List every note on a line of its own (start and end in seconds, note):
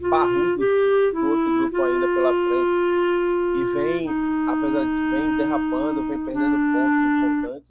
0.00 0.58 F4
0.58 1.12 G4
1.12 1.70 E4
1.70 4.01 F4
4.03 6.31 D#4
6.31 7.47 D4